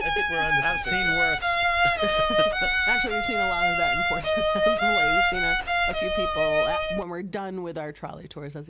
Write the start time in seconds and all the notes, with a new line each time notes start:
0.00 G#5
0.84 F#5
1.41 F5
1.97 D#5
2.52 F#5
3.09 F5
4.24 D#5
4.78 F5
5.33 F#5
5.66 F5
5.93 D#5